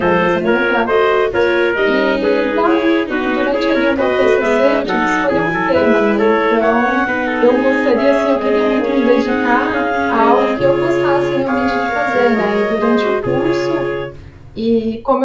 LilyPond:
<<
  \new Staff \with { instrumentName = "clarinet" } { \time 4/4 \tempo 4 = 136 c''4 cis''4 dis''4 cis''4 | dis''4 b'4 cis''4 b'4 | cis''4 dis''4 e''4 fis''4 | gis''4 e''4 cis''4 fis''4~ |
fis''4 gis''4 e''4 dis''4 | cis''4 fis''4 f''4 dis''4 | cis''2 f''2 | dis''2 cis''2 | }
  \new Staff \with { instrumentName = "trumpet" } { \time 4/4 a'4 ais'4 c''4 ais'4~ | ais'4 gis'2 fis'4 | gis'8 ais'8 b'2 a'4 | gis'8 a'8 b'4 a'4 cis''4 |
b'8 a'8 gis'2.~ | gis'1~ | gis'2 cis''2~ | cis''4 c''4 gis'2 | }
  \new Staff \with { instrumentName = "viola" } { \time 4/4 f'2 fis'4 f'4 | dis'2 e'4 dis'4 | e'4 fis'4 b8 cis'8 dis'4 | e'2.~ e'8 cis'8 |
dis'2 cis'4 c'4 | cis'4 dis'4. cis'4 c'8 | f'2 gis'4 ais'4~ | ais'4 gis'8 fis'8 f'2 | }
  \new Staff \with { instrumentName = "tuba" } { \time 4/4 f4 ais4 a4 ais4 | g4 gis4 e'4 b4 | cis'4 b8 a8 gis4 fis4 | e8 fis8 gis4 a4 ais4 |
b4 c'4 cis'4 gis4 | ais4 c'4 cis'4 gis4 | cis2 cis'8 c'8 ais8 gis8 | fis4 gis4 cis2 | }
>>